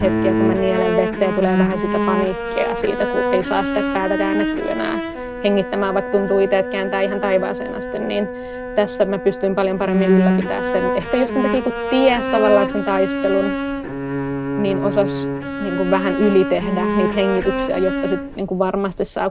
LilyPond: \new Staff \with { instrumentName = "cello" } { \time 4/4 \tempo 4 = 105 a,4 a4 gis8 fis8 gis4 | ais4 b4 cis'4 dis'4 | e'4 b2.~ | b1~ |
b4~ b16 fis4 b4 ais8 gis16~ | gis16 ais4 c'4 cis'4.~ cis'16~ | cis'16 cis2~ cis8. cis'4~ | cis'4 gis4 ais8 c'8 cis'4 | }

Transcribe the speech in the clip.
hetkiä, kun mä nielen vettä ja tulee vähän sitä paniikkia siitä, kun ei saa sitä päätä käännettyä enää hengittämään, vaikka tuntuu itse, että kääntää ihan taivaaseen asti, niin tässä mä pystyin paljon paremmin ylläpitämään sen. Ehkä just sen takia, kun ties tavallaan sen taistelun, niin osas niin kuin vähän ylitehdä niitä hengityksiä, jotta sit niin kuin varmasti saa